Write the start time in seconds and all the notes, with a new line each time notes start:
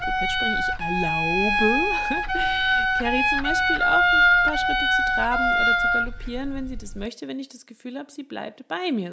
0.00 F#5
0.79 G#5
2.28 F#5
3.04 G#5
3.44 F#5
3.79 F5
4.51 F#5
5.30 F5